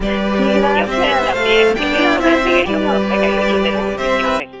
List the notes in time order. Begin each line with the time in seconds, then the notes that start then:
0.00 G3 G4 B4 D5
0.87 C4 C5 E5
1.10 B3
1.32 A3 A4 F5
1.74 B3 D4 D5 G5
2.17 C4 E4 C5 E5
2.43 F4
2.64 G3 G4 B4 D5
3.97 C4 C5 E5
4.22 B4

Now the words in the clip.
Sí, y a gracias. usted también. Que Dios No, lo gracias, bendiga y lo proteja y lo llene de bendiciones.